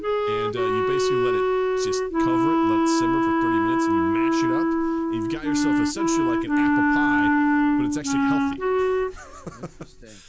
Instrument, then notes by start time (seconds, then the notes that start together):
clarinet
0.00 G#4
0.53 F#4
2.10 E4
5.39 D4
5.94 E4
6.45 D4
8.02 C#4
8.57 F#4